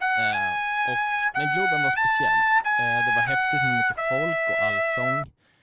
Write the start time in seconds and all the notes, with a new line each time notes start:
0.00 F#5
0.32 G#5
1.34 F#5
1.96 A5
2.64 G#5
3.27 F#5
3.97 E5